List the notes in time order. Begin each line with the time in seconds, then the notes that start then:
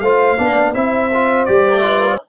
0.00 A3 F4 C5 F5
0.37 B3 D4 D5
0.74 C4 E4 C5 E5
1.13 F4
1.45 G3 G4 D5
1.82 F4 B4